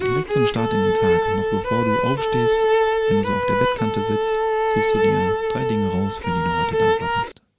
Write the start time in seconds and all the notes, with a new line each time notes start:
0.00 F#4
0.28 G#4
0.56 A4
1.64 B4
2.16 A4
3.23 B4
3.77 A4
6.22 A#4
6.72 A4
7.00 A#4